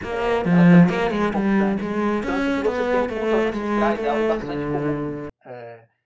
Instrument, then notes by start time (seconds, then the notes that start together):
cello
0.03 A#3
0.45 F3
0.89 A#3
1.10 G#3
1.33 G3
1.81 G#3
2.23 C#4
2.65 B3
3.09 A3
3.52 G#3
3.96 A3
4.41 D3